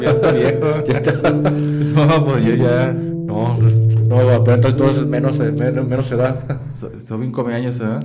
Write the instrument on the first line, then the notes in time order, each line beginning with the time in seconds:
tuba
0.00 A3
1.19 D3
2.36 E3
3.57 A2
4.73 D3